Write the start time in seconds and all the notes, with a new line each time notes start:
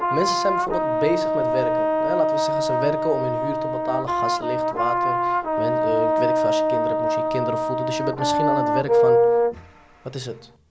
0.00 F4
0.70 D#4
4.07 F4
4.41 D#4
4.76 F4
5.44 D#4
8.18 D4
8.85 A#3